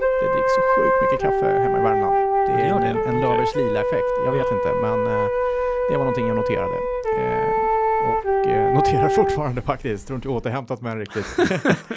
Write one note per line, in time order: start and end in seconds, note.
0.00 1.18 C5
1.18 2.93 G4
2.93 3.52 A4
3.52 7.04 B4
7.04 8.21 A4
8.24 9.41 G4